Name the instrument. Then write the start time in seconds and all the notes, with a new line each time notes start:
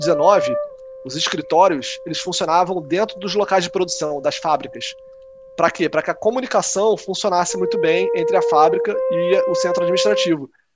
horn
0.00 D5
0.69 C5
7.49 A#4
8.91 C5